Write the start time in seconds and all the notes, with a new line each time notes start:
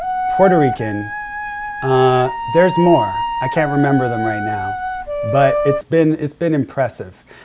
0.00 F#5
0.78 G#5
2.25 A#5
3.54 F#5
5.06 D5